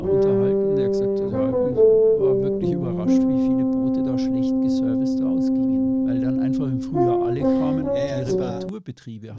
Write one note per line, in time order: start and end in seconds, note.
0.02 1.32 G3
1.32 1.51 C4
1.51 1.73 B3
1.75 2.19 A3
2.19 2.61 G3
2.61 3.04 F3
3.04 6.94 C4
6.94 7.37 F4
7.41 7.83 C4
7.83 8.26 C#4
8.27 8.69 F#3